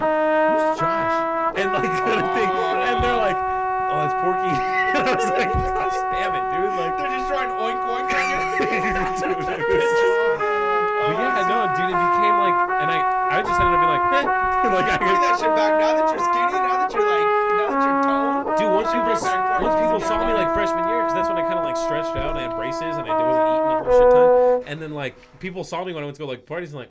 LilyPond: \new Staff \with { instrumentName = "trombone" } { \time 4/4 \tempo 4 = 78 dis'4 e'4 fis'2~ | fis'1~ | fis'1~ | fis'8 ais'4 gis'4 fis'4 f'8~ |
f'8 fis'4 f'4 fis'4 f'8 | dis'4 f'8 fis'8 gis'4 cis'4 | dis'8 e'8 fis'8 dis'8 e'2~ | e'2 dis'4 b4 | }